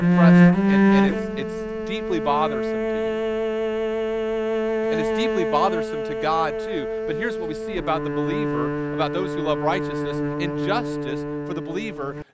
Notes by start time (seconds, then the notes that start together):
0.00 F3
0.53 G3
1.11 A3
7.78 D3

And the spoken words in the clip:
oppressed, and, and it's, it's deeply bothersome to you. And it's deeply bothersome to God, too. But here's what we see about the believer, about those who love righteousness injustice for the believer